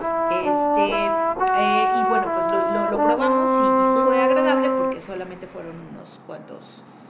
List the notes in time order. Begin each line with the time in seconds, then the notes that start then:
0.00 E4
0.43 D4
0.90 E4
1.39 F#4
2.25 E4
2.96 D4
3.17 C4